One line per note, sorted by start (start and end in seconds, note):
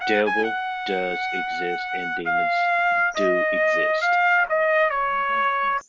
0.00 0.22 F#5
0.25 0.44 G#5
0.44 2.23 F#5
2.24 3.14 F5
3.15 4.01 D#5
4.01 4.46 F5
4.49 4.90 D#5
4.90 5.79 C#5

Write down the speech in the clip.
devil does exist, and demons Yes. do exist. I've, wit- I've even witnessed